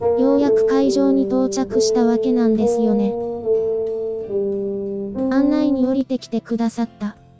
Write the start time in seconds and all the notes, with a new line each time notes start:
0.00 A#3
0.45 A3
0.84 G3
1.70 A3
2.59 A#3
3.42 A3
4.28 G3
5.14 C4